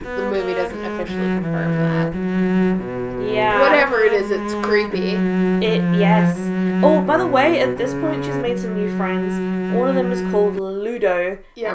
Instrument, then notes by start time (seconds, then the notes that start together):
cello
0.04 B3
0.35 A#3
0.71 G#3
1.07 F#3
1.41 E3
2.13 F#3
2.79 B2
3.54 B3
3.87 A#3
4.19 G#3
4.94 F#3
5.66 F3
6.35 F#3
7.05 B2
7.76 C#3
8.45 F#3